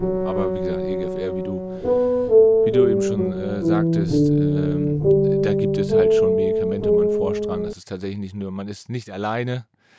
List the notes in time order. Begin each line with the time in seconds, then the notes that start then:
0.00 F#3
1.83 B3
2.29 A3
2.72 G3
3.17 F#3
3.61 E3
4.10 D3
5.02 G3
5.89 A3
6.81 G#3